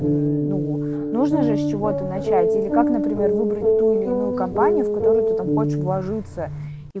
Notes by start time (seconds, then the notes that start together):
0.00 D3
1.30 D4
1.82 C#4
2.24 A3
2.69 D4
3.15 G#3
3.61 A3
4.05 B3
4.54 G#3
4.99 A3
5.44 D3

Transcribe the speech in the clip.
ну, нужно же с чего-то начать. Или как, например, выбрать ту или иную компанию, в которую ты там хочешь вложиться и